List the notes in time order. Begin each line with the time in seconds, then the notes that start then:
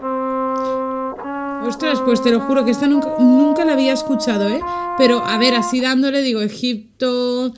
0.00 C4
1.22 C#4
1.78 C4
2.34 C#4
2.92 D#4
4.60 F4